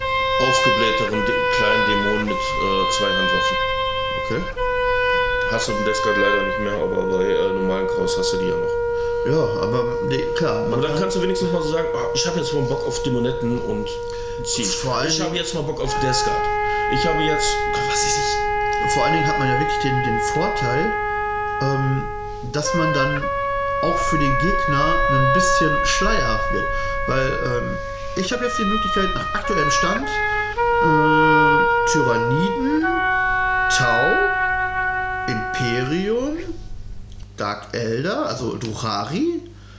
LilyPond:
\new Staff \with { instrumentName = "oboe" } { \time 4/4 \tempo 4 = 53 c''4 b'4 c''2 | b'4 c''4 ais'2~ | ais'1~ | ais'2 gis'2~ |
gis'1 | c''8 cis''2.~ cis''8~ | cis''4 dis''4 cis''8 gis'8 ais'4~ | ais'4 fis'2. | }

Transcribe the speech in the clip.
aufgeblähteren kleinen Dämonen mit äh, zwei Handwaffen. Okay. Hast du im Descart leider nicht mehr, aber bei äh, normalen Kraus hast du die ja noch. Ja, aber nee, klar. Aber dann kann, kannst du wenigstens mal so sagen, ah, ich habe jetzt mal Bock auf Dämonetten und ziehen. Vor allen Ich habe jetzt mal Bock auf Descart. Ich habe jetzt, Gott, was weiß ich, vor allen Dingen hat man ja wirklich den, den Vorteil, ähm, dass man dann auch für den Gegner ein bisschen schleierhaft wird. Weil ähm, ich habe jetzt die Möglichkeit, nach aktuellem Stand äh, Tyranniden, Tau, Imperium, Dark Elder, also Duhari,